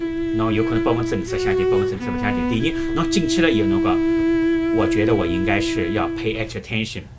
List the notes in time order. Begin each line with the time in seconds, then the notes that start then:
0.00 E4
1.27 F#4
1.99 B3
2.59 E4